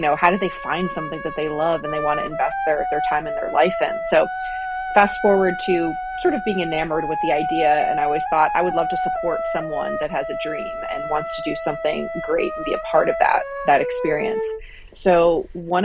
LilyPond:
\new Staff \with { instrumentName = "flute" } { \time 4/4 \tempo 4 = 131 cis''1 | d''4 e''8 g''8 fis''4 e''4~ | e''4 fis''2.~ | fis''2. gis''4 |
fis''2 gis''4 fis''4 | e''4 dis''4 e''2~ | e''2. dis''4 | e''4 cis''4 b'4 a'4 | }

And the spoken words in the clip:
know how do they find something that they love and they want to invest their their time and their life in? So fast forward to sort of being enamored with the idea and i always thought i would love to support someone that has a dream and wants to do something great and be a part of that that experience. So one